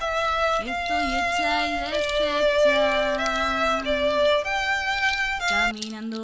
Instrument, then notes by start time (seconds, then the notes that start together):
violin
0.00 E5
0.66 F5
1.91 D5
3.18 E5
3.85 D5
4.44 G5
5.39 F5